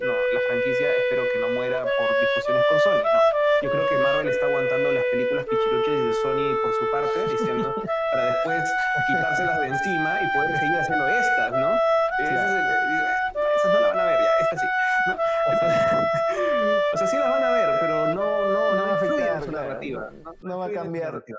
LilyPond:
\new Staff \with { instrumentName = "clarinet" } { \time 4/4 \tempo 4 = 99 b'2. cis''4 | d''4 e''8 d''8 cis''4 b'4~ | b'4 a'2.~ | a'4 e''4 fis''2 |
g''2 fis''4 e''4 | fis''2 d''4 e''4 | fis''4 e''2 d''4 | e''2 d''2 | }